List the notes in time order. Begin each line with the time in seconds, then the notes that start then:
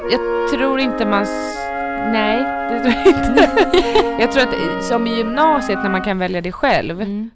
0.00 A#3 F4 A#4 C#5
0.76 C4 D#4 G#4 D#5
1.52 C#4 F5
2.31 C#3
3.04 C#4
3.44 C4
3.80 A#3 A#4
4.19 G#3
4.56 F#3 D#5
5.32 G#3 C4 G#4
5.73 F#4